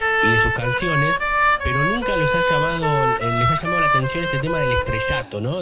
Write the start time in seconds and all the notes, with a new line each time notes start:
0.00 A4
0.62 B4
0.80 C#5
1.19 D5
1.59 C#5
2.00 B4
2.81 A4
3.20 E5
3.64 D5
4.02 C5
4.45 B4
4.85 C5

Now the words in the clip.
y de sus canciones, pero nunca los ha llamado, les ha llamado la atención este tema del estrellato, ¿no?